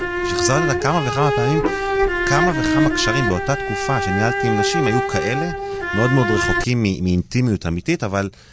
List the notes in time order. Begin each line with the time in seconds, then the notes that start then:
0.00 F4
0.80 G#4
1.66 G4
2.07 F4
2.50 D#4
2.90 F4
3.31 G4
5.80 F4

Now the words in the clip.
שחזרתי אותה כמה וכמה פעמים, כמה וכמה קשרים באותה תקופה שניהלתי עם נשים היו כאלה מאוד מאוד רחוקים מאינטימיות אמיתית, אבל